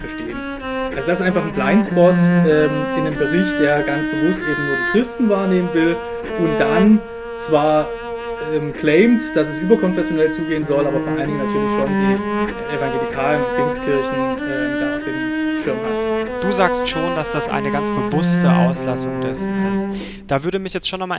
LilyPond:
\new Staff \with { instrumentName = "cello" } { \time 4/4 \tempo 4 = 96 dis'8 cis'8 c'8 ais8 gis8 g8 f4 | c'4 d'4 dis'4 f'4 | ais2 a4 ais4~ | ais2 dis'2~ |
dis'4 dis4 gis4 g8 gis8 | ais4 b4 c'4 d'4 | dis'4 a4 b4 c'8 ais8 | gis4 f4 c4 g4 | }